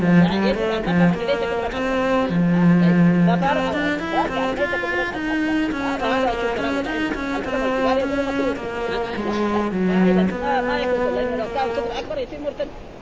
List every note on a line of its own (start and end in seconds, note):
0.00 0.29 F3
0.29 0.54 G3
0.54 0.82 A3
0.86 1.14 F3
1.14 1.71 A#3
1.72 2.29 C4
2.29 3.43 F3
3.45 3.73 C4
3.73 3.99 D4
3.99 4.27 E4
4.28 4.56 C4
4.57 5.14 F4
5.14 5.71 D#4
5.71 6.00 C#4
6.00 6.28 C4
6.28 6.56 A#3
6.57 6.85 C#4
6.85 7.13 D#4
7.14 7.43 C#4
7.44 8.00 C4
8.00 8.56 C#4
8.56 9.13 A#3
9.16 9.71 G#3
9.71 10.28 F#3
10.30 11.43 B3
11.43 12.00 A#3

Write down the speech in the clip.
بس يجب أن نفهم إنه ليس كفرا أكبر. ها؟ أي. كفر أو اشراك يعني ليس كفرا أكبر. ها؟ وهذا شوف كلام دحين العلماء الكبار يقولوا مكروه. فاذا ما يكون كفر لأنه لو كان كفر أكبر يصير مرتد.